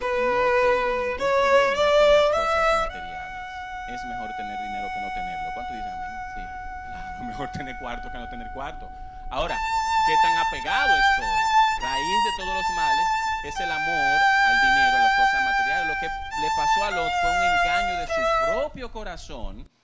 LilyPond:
\new Staff \with { instrumentName = "violin" } { \time 4/4 \tempo 4 = 103 b'2 cis''4 d''4 | e''4 fis''2.~ | fis''1~ | fis''1~ |
fis''16 a''2 g''4 a''8.~ | a''16 ais''4 a''2 g''8.~ | g''1 | a''4 f''2 e''4 | }